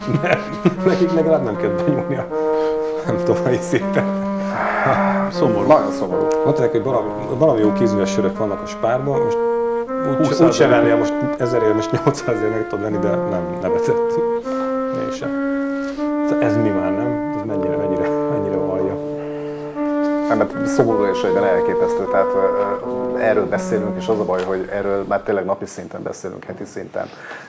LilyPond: \new Staff \with { instrumentName = "bassoon" } { \time 4/4 \tempo 4 = 79 gis4 fis4 f4 dis4 | f4 g4 gis8 g8 f8 cis8 | dis4 gis,4 g4 gis4 | ais4 c'4 d'4 e'4 |
f'4 f4 ais4 c'4 | cis'4 d'2 d4~ | d2 d'4 cis'8 b8 | ais4 b4 b,4 fis4 | }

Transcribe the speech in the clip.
nem. nekik legalább nem kell benyúlni a nem tudom, hogy szépen. Szomorú. Nagyon szomorú. Mondta neki, hogy valami, valami jó kézműves sörök vannak a spárban, most úgy, 20 úgy se vennél, most ezerért, most 800 ért meg tudod venni, de nem nevetett. Én se. Ez mi már nem? Ez mennyire, mennyire, mennyire alja. Nem, mert szomorú és egyben elképesztő. Tehát erről beszélünk, és az a baj, hogy erről már tényleg napi szinten beszélünk, heti szinten.